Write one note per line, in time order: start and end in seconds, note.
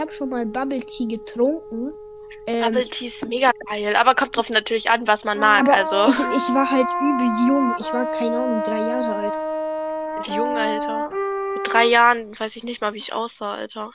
0.00 5.34 G#4
5.34 5.75 C#4
5.76 6.16 D#4
6.16 7.80 F4
7.80 10.27 D#4
10.28 11.10 D4
11.10 11.93 G4